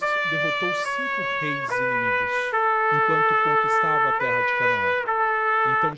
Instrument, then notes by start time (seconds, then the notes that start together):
trumpet
0.01 D5
0.85 C#5
1.69 B4
2.52 A4
4.19 B4
5.06 A4